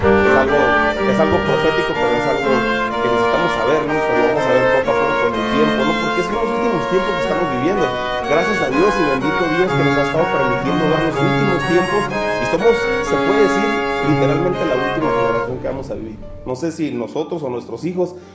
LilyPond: <<
  \new Staff \with { instrumentName = "violin" } { \time 4/4 \tempo 4 = 124 g'4 d''2 dis''4 | f''2 d''2 | ais'4 c''4 cis''4 dis''4 | f''4 cis''2. |
dis''4 fis''4 gis''4 fis''4 | f''4 cis''4 dis''4 f''4 | ais''4 gis''4 fis''4 f''4~ | f''2 dis''4 cis''4 | }
  \new Staff \with { instrumentName = "oboe" } { \time 4/4 d'4 g'4 ais'2~ | ais'4 c''4 ais'2 | g'4 a'4 ais'4 c''4~ | c''4 ais'2. |
b'4 cis''4 b'4 ais'8 c''8 | cis''4 ais'4 c''4 cis''4~ | cis''4 c''4 cis''2~ | cis''2 c''4 ais'4 | }
  \new Staff \with { instrumentName = "trombone" } { \time 4/4 ais8 c'8 d'4 g'2 | d'4 c'8 f'2~ f'8 | dis'2 f'2~ | f'2. fis'4~ |
fis'2 f'4 fis'4 | gis'4 fis'2 gis'4 | fis'8 f'8 dis'4 ais'4 gis'4~ | gis'2~ gis'8 fis'8 f'4 | }
  \new Staff \with { instrumentName = "double bass" } { \time 4/4 g8 a8 ais8 a8 g4 dis4 | ais4 a4 ais2 | dis'8 d'8 c'4 ais4 a4~ | a4 ais2 fis4 |
b4 ais4 gis4 fis4 | cis4 fis4 f8 dis8 cis4 | fis4 gis4 ais8 c'8 cis'4~ | cis'4 cis4 gis4 ais4 | }
>>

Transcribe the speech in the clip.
es algo, es algo profético, pero es algo que necesitamos saber, ¿no? Pero lo vamos a ver poco a poco con el tiempo, ¿no? Porque esos son los últimos tiempos que estamos viviendo. Gracias a Dios y bendito Dios que nos ha estado permitiendo ver los últimos tiempos y somos, se puede decir, literalmente la última generación que vamos a vivir. No sé si nosotros o nuestros hijos,